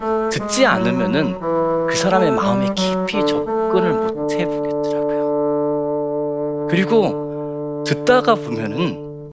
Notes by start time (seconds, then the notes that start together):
0.00 A3
0.38 G#3
0.70 F#3
1.40 E3
2.08 A3
2.40 G3
2.76 F#3
3.11 D3
3.45 A3
4.13 D3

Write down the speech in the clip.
듣지 않으면은 그 사람의 마음에 깊이 접근을 못 해보겠더라고요. 그리고 듣다가 보면은